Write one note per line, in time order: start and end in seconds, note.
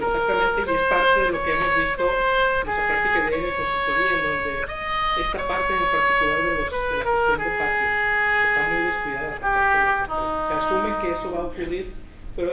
0.00 0.66 A#4
0.66 1.32 C5
1.32 1.97 C#5
1.97 2.64 C5
2.66 3.31 G#4
3.31 4.66 C#5
4.67 5.35 D#5
5.37 6.71 C#5
6.71 7.04 B4
7.04 7.37 A#4
7.37 9.40 G#4
9.41 10.08 G4
10.08 11.42 D#4